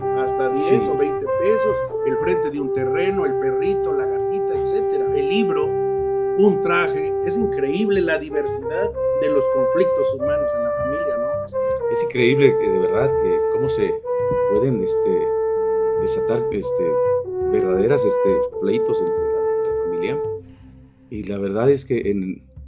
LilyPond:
\new Staff \with { instrumentName = "horn" } { \time 4/4 \tempo 4 = 94 g'2 c''4 a'4 | g'1~ | g'1~ | g'4 gis'8 ais'8 c''2 |
d''2 c''8 ais'8 a'4~ | a'2 b'4 a'4~ | a'2 b'4 fis'4 | b'4 a'2. | }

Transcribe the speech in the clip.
Hasta 10 o 20 pesos, el frente de un terreno, el perrito, la gatita, etcétera, el libro, un traje. Es increíble la diversidad de los conflictos humanos en la familia, ¿no? Este... Es increíble, de verdad, que cómo se pueden este, desatar este, verdaderas este, pleitos entre la, entre la familia. Y la verdad es que en,